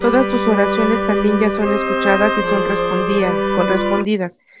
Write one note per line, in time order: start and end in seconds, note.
0.00 1.62 G3
0.00 2.40 G4
0.00 1.60 B4
0.00 1.63 D5
1.60 2.42 C4
1.60 3.21 C5
1.60 2.41 D#5
2.41 3.23 F3
2.41 3.23 G#4
2.41 4.03 D5
3.21 4.05 G3
3.21 3.64 G4
3.21 4.02 B4
3.66 4.05 F4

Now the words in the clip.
Todas tus oraciones también ya son escuchadas y son correspondidas.